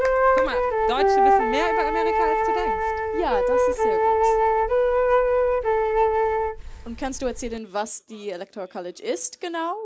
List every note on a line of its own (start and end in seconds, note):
0.00 0.47 C5
0.50 0.70 B4
0.70 0.94 A4
0.97 1.38 G4
1.38 3.26 A4
3.27 3.74 B4
3.77 4.68 A4
4.68 5.62 B4
5.63 6.57 A4